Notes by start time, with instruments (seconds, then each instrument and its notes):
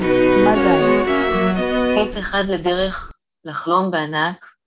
0.00 cello B2, viola D#4, violin F#4 B4
0.52 cello A#3, viola C#4, violin C#5
0.78 cello G#3, viola B3
1.05 cello A#3, viola C#4, violin E5
1.27 viola A#3
1.33 cello F#3
1.55 viola B3, cello B3, violin D#5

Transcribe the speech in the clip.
מה זה היה? טיפ אחד לדרך לחלום בענק